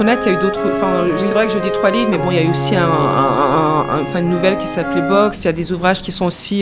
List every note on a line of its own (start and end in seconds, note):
0.00 0.53 C4
0.00 1.09 G#4
0.00 0.54 D#5
0.00 0.53 G#5
0.53 1.06 C#4
0.53 1.59 C#5
0.53 1.06 E5
1.07 1.60 F#3
1.07 1.62 A4
1.07 2.13 D#5
1.59 2.13 G#3
1.59 1.87 G#4
1.59 2.12 C5
1.87 2.14 F#4
2.14 4.27 C#3
2.14 4.26 F4
2.14 5.33 G#4
2.14 4.27 C#5
4.27 4.77 C4
4.27 4.80 D#4
4.27 4.80 D#5
4.77 5.31 C#4
4.77 5.33 C#4
4.77 5.33 F5